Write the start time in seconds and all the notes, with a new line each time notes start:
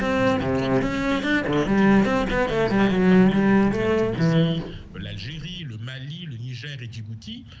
0.00 C4
0.40 C3
0.81 C#4
1.23 D4
1.47 D3
1.66 G3
2.05 C4
2.30 B3
2.49 A3
2.70 G3
2.90 F#3
3.32 G3
3.71 A3
4.17 E3